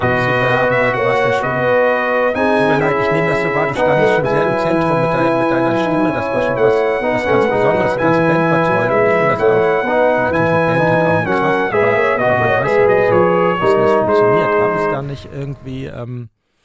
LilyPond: <<
  \new Staff \with { instrumentName = "trumpet" } { \time 4/4 \tempo 4 = 128 dis''4. e''8 fis''4 dis''4~ | dis''4 gis''4 e''2 | fis''4 gis''2.~ | gis''2 fis''2~ |
fis''4 gis''2 e''4 | fis''2 gis''2 | fis''4 e''4 dis''4 e''8 dis''8 | cis''2 c''2 | }
  \new Staff \with { instrumentName = "horn" } { \time 4/4 b'2 cis''4 b'4~ | b'4 gis'2. | b'1~ | b'4 cis''2 b'4~ |
b'1 | cis''4 b'2. | ais'4 b'8 cis''8 dis''8 cis''8 b'4~ | b'4 ais'4 gis'2 | }
  \new Staff \with { instrumentName = "trombone" } { \time 4/4 fis'1~ | fis'4 dis'4 e'2 | dis'4 e'2.~ | e'2. dis'8 cis'8 |
dis'4 e'2.~ | e'4 dis'4 e'4 dis'4 | cis'4 gis'4 fis'4 gis'4~ | gis'4 dis'2. | }
  \new Staff \with { instrumentName = "tuba" } { \time 4/4 b,4 b4 ais4 b4~ | b4 c'4 cis'2 | b8 a8 gis8 fis8 e4 e'4~ | e'8 dis'8 cis'8 b8 a4 b8 a8 |
gis8 fis8 e4. fis8 gis4 | a4 b4 e2 | fis4 gis8 ais8 b8 ais8 gis8 fis8 | f4 g4 gis2 | }
>>